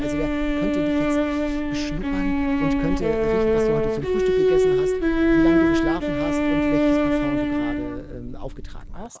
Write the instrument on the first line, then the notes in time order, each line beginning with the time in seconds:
viola
0.00 D4
2.02 C#4
3.00 A3
4.03 F#4
5.01 E4
5.99 D4